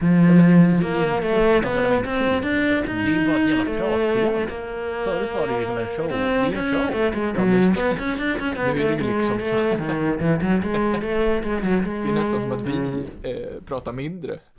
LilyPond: \new Staff \with { instrumentName = "cello" } { \time 4/4 \tempo 4 = 147 f2 ais4 a4 | b4 c'4 d'4 dis'4~ | dis'4 a2 ais4~ | ais2. c'4 |
cis'4 a8 gis8 fis4 b8 cis'8 | d'8 cis'8 b8 a8 gis4 a4 | dis4 e8 fis8 gis4 a4 | gis8 fis8 gis2 cis4 | }